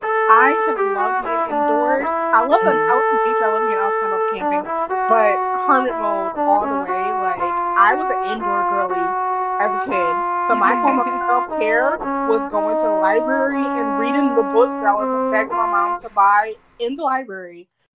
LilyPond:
\new Staff \with { instrumentName = "trombone" } { \time 4/4 \tempo 4 = 120 a'4. g'8 fis'8 e'8 d'4 | e'4 a'2.~ | a'8. d'8 e'8 fis'2 e'16~ | e'8. d'8 cis'8 fis'4 f'4 fis'16~ |
fis'8. f'4 fis'2 f'16~ | f'2. dis'4 | cis'4 dis'2 cis'4~ | cis'2 c'4 f'4 | }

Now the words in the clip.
I have loved being indoors. I love the mm-hmm. I love nature. I love being outside. I love camping. But hermit mode all the way. Like I was an indoor girly as a kid. So my form of self care was going to the library and reading the books that I was begging my mom to buy in the library.